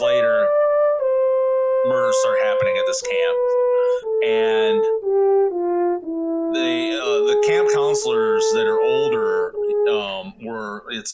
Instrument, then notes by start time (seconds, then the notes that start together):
horn
0.00 D5
0.99 C5
3.02 B4
4.02 A4
5.02 G4
5.50 F4
6.02 E4
7.01 G#4
8.01 A4
9.53 G#4